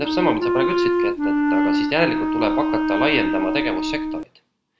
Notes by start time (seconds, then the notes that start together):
0.00 D#4
0.38 F4
1.15 D4
1.95 D#4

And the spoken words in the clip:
täpselt sama, mida sa praegu ütlesidki, et, et aga siis järelikult tuleb hakata laiendama tegevussektoreid.